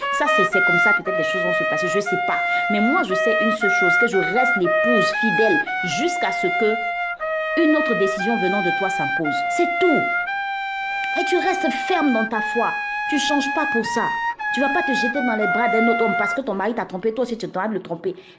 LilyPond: \new Staff \with { instrumentName = "trumpet" } { \time 4/4 \tempo 4 = 117 cis''8 dis''8 f''4 dis''2 | f''2 dis''4 f''4 | fis''8 f''8 dis''4 gis''4 fis''8 f''8~ | f''2 dis''2 |
g''2 f''2 | g''1 | gis''2. ais''4 | gis''4. fis''8 f''2 | }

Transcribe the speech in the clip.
Ça, c'est comme ça, peut-être les choses vont se passer. Je sais pas. Mais moi, je sais une seule chose, que je reste l'épouse fidèle jusqu'à ce que une autre décision venant de toi s'impose. C'est tout. Et tu restes ferme dans ta foi. Tu changes pas pour ça. Tu vas pas te jeter dans les bras d'un autre homme parce que ton mari t'a trompé, toi aussi tu es en train de le tromper.